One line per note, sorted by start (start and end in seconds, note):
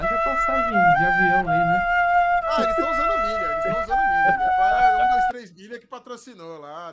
0.01 0.72 E5
0.72 0.95 F5
0.95 1.43 G5
1.46 2.41 F5
2.41 3.86 E5
3.89 4.36 G5
4.36 5.31 F#5